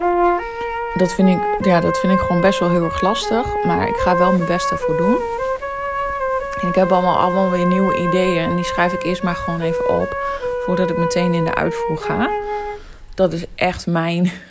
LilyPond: \new Staff \with { instrumentName = "flute" } { \time 4/4 \tempo 4 = 150 f'4 ais'2 gis'4 | c''2. cis''4 | gis'4. ais'8 c''4 cis''4 | b'4 ais'8 c''8 cis''4. c''8 |
cis''4 c''2.~ | c''2. cis''4 | b'4 cis''4 b'2~ | b'4 ais'4 gis'2 | }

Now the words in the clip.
Dat vind, ik, ja, dat vind ik gewoon best wel heel erg lastig. Maar ik ga wel mijn best ervoor doen. En ik heb allemaal, allemaal weer nieuwe ideeën. En die schrijf ik eerst maar gewoon even op. Voordat ik meteen in de uitvoer ga. Dat is echt mijn